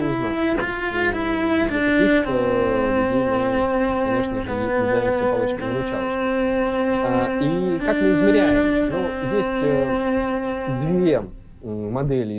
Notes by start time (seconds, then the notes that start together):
0.00 E4
0.60 F4
1.13 E4
1.69 D4
2.24 C4
4.47 B3
5.60 C4
7.80 D4
8.91 C4